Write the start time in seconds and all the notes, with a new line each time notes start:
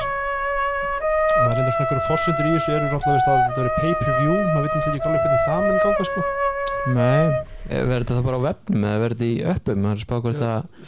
0.00 C#5
1.00 D#5
1.47 E5
3.00 F#5
3.47 D#5
4.98 E5
5.47 D#5
5.96 C#5
6.95 D#5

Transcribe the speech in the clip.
en það er reyndar svona einhverju fórsendur í þessu eru náttúrulega að þetta verður pay-per-view maður veit náttúrulega ekki alveg hvernig það mun ganga sko. Nei, eh, verður þetta bara á webnum eða verður þetta í það er spáð hvort það